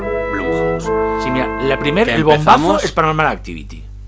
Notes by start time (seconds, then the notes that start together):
0.00 G#3 E4 B4 E5
0.41 E3 B3 G#4
0.82 A3 E4 C5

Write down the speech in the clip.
Blumhouse. Sí, mira, la primera, el bombazo es Paranormal Activity,